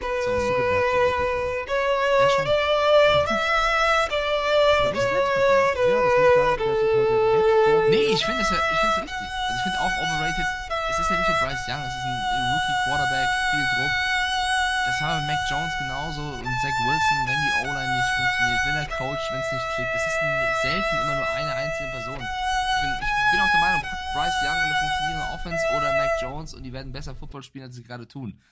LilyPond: \new Staff \with { instrumentName = "violin" } { \time 4/4 \tempo 4 = 73 b'2 cis''4 d''4 | e''4 d''4 cis''4 b'4 | a'2 e''4 fis''4~ | fis''4 e''4 fis''2~ |
fis''1 | a''4 gis''8 fis''4. e''4~ | e''2. fis''4 | gis''4 fis''2 e''4 | }